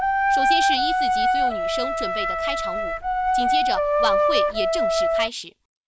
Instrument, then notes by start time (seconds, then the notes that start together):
flute
0.00 G5
0.75 F#5
1.49 E5
3.01 F#5
3.75 D5
4.53 E5